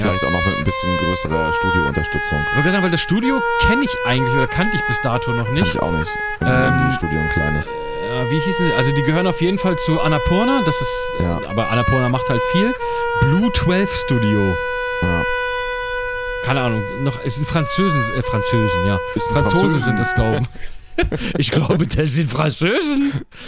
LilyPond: \new Staff \with { instrumentName = "oboe" } { \time 4/4 \tempo 4 = 94 cis''4 c''4 ais'4 gis'4~ | gis'4 ais'4 b'8 ais'8 gis'4 | ais'8 b'8 ais'8 gis'8 fis'4 gis'4 | ais'2. b'4~ |
b'2 cis''4 b'4 | ais'4 b'2.~ | b'2.~ b'8 cis''8~ | cis''8 b'4. ais'4 fis'4 | }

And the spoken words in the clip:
vielleicht auch noch mit ein bisschen größerer Studiounterstützung. Ich wollte gerade sagen, weil das Studio kenne ich eigentlich oder kannte ich bis dato noch Kann nicht. ich auch nicht. Im Ähm, Indie-Studio ein kleines. Äh, wie hießen sie? Also die gehören auf jeden Fall zu Annapurna, das ist, Ja. äh, aber Annapurna macht halt viel. Blue 12 Studio. Ja. Keine Ahnung, noch, es sind Französen, äh, Französen, ja. Franzosen, Französen. sind das, glauben. ich glaube, das sind Französen.